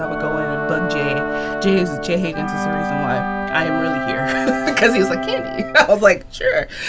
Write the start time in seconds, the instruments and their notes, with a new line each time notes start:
0.00 bassoon D3, clarinet A3, oboe F#4, flute D5
2.31 bassoon G3, clarinet B3, oboe G4
3.47 bassoon C3, clarinet C4, flute E5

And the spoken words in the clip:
I would go in and bug Jay. Jay is Jay Higgins is the reason why I am really here because he was like Candy. I was like sure.